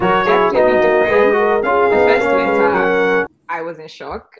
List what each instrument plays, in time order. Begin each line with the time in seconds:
0.00 tuba F#3, trombone F#4, horn A#4, trumpet C#5
0.26 trombone E4, horn G#4
0.54 tuba B3, trombone D#4, horn F#4, trumpet D#5
0.81 tuba A#3
1.07 tuba G#3, trombone G#4, horn B4
1.32 trombone F#4
1.38 horn A#4
1.62 tuba C#4, trombone F4, horn G#4, trumpet F5
1.90 tuba B3, trombone D#4
2.19 tuba A#3, trombone C#4, horn C#5
2.44 tuba G#3, horn B4
2.71 tuba F#3, horn A#4, trumpet F#5